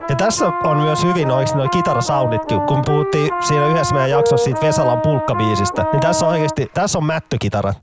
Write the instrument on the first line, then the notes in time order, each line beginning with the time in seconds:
trombone
0.00 E4
0.37 F4
1.21 D#4
1.64 F4
2.05 D#4
2.45 D4
2.86 G4
3.29 F4
4.09 A#3
4.51 D#4
5.33 F4
5.75 D#4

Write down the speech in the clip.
Ja tässä on myös hyvin oikeasti nuo kitarasounditkin. Kun puhuttiin siinä yhdessä meidän jaksossa siitä Vesalan pulkkabiisistä, niin tässä on oikeasti, tässä on mättökitarat.